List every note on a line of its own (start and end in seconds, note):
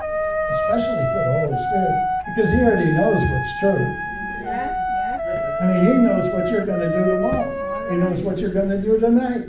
0.00 0.72 D#5
0.72 1.46 E5
1.49 2.23 F#5
2.23 4.43 G#5
4.43 5.17 F#5
5.17 6.65 E5
6.66 7.39 D#5
7.39 8.13 C#5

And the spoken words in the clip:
especially to the Holy Spirit, because He already knows what's true. Yeah, yeah, I mean, He knows what you're going to do tomorrow. He knows what you're going to do tonight.